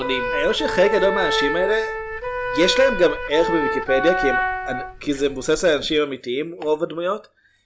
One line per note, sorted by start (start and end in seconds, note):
0.00 0.55 B4
0.58 2.21 A4
2.21 3.31 B4
3.31 3.86 A4
3.86 4.96 F#4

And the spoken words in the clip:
העניין הוא שחלק גדול מהאנשים האלה יש להם גם ערך בוויקיפדיה כי, הם, כי זה מבוסס על אנשים אמיתיים רוב הדמויות.